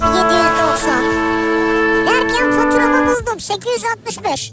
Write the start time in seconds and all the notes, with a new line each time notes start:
0.00 A2 A3 E4 C#5
0.79 A3 E4 A4
2.36 B3 D4 D5
2.75 G#4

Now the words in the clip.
790. Derken faturamı buldum 865.